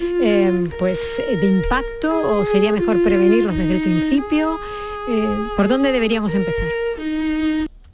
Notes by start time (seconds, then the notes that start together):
0.00 F4
0.71 A#4
2.09 G#4
2.78 F4
3.49 D#4
4.17 G#4
6.28 A#4
6.98 D#4